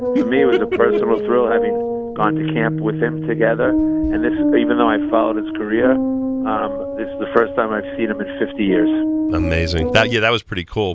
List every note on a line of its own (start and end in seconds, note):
0.00 0.34 B3
0.34 0.70 A#3
0.75 1.46 G#3
1.46 2.16 A#3
2.16 3.60 D#3
3.63 4.35 D#4
4.35 5.06 D4
5.06 5.79 D#4
5.80 6.49 C4
6.49 8.66 C#4
8.69 9.39 D#4
9.39 9.76 C#4
9.78 10.13 B3